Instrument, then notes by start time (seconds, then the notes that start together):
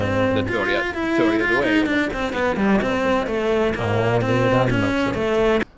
cello
0.00 C4
0.48 F4
0.94 E4
1.39 F4
1.62 D#4
1.85 D4
2.13 C4
2.32 B3
2.56 G3
2.81 C4
3.26 A3
3.74 A#3
4.21 C4
4.70 C#4
5.13 A3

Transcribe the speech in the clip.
Ja, men det törliga, det törliga då är ju om man får på fingrarna och sånt där. Liksom. Ja, det är den också. Vet du.